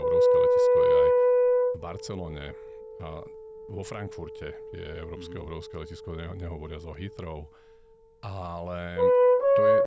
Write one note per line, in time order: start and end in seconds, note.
0.00 1.79 B4
1.79 8.95 A4
8.96 9.40 B4
9.40 9.85 C#5